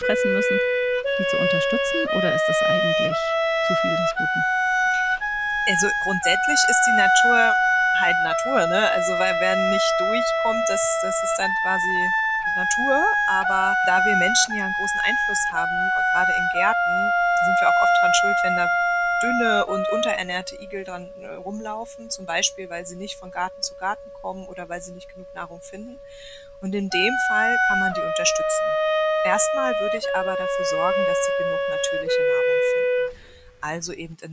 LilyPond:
\new Staff \with { instrumentName = "clarinet" } { \time 4/4 \tempo 4 = 58 b'4 cis''4 dis''4 e''4 | fis''4 gis''4 fis''2 | e''2. a''4 | gis''4 fis''4 gis''4 fis''4 |
f''2. dis''8 cis''8~ | cis''1~ | cis''2 fis''4 dis''4~ | dis''4 cis''2 b'4 | }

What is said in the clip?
fressen müssen, die zu unterstützen oder ist das eigentlich zu viel des Guten? Also grundsätzlich ist die Natur halt Natur, ne? Also weil wer nicht durchkommt, das, das ist dann quasi Natur. Aber da wir Menschen ja einen großen Einfluss haben, gerade in Gärten, sind wir auch oft dran schuld, wenn da dünne und unterernährte Igel dran äh, rumlaufen, zum Beispiel, weil sie nicht von Garten zu Garten kommen oder weil sie nicht genug Nahrung finden. Und in dem Fall kann man die unterstützen. Erstmal würde ich aber dafür sorgen, dass sie genug natürliche Nahrung finden. Also eben